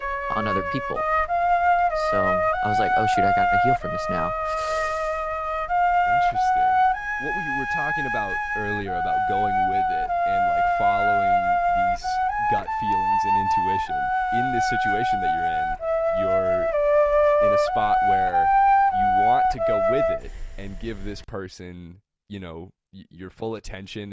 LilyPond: \new Staff \with { instrumentName = "flute" } { \time 4/4 \tempo 4 = 95 cis''4. dis''8 f''4 dis''4 | fis''4 f''4 dis''2~ | dis''4 f''4 fis''4 gis''4~ | gis''2 fis''2 |
f''2. fis''8 gis''8 | a''2 fis''2~ | fis''4 e''4. d''4. | fis''4 g''4 fis''4 e''4 | }